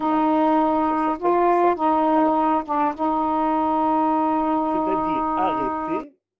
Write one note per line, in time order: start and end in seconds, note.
0.00 1.17 D#4
1.18 1.75 F4
1.75 2.63 D#4
2.64 2.94 D4
2.94 6.03 D#4